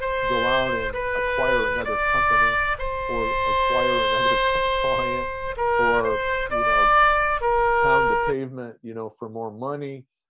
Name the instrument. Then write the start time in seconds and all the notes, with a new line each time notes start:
oboe
0.00 C5
0.93 B4
1.84 D5
2.78 C5
5.56 A#4
6.03 C5
6.50 D5
7.41 A#4